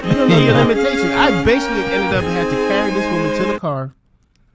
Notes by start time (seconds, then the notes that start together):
0.00 C4 D#4 G#4 D#5
0.72 C#4 F5
1.45 A#3 A#4 G5
2.14 D#4 G#4 G#5
2.21 C4
2.88 G#3 C5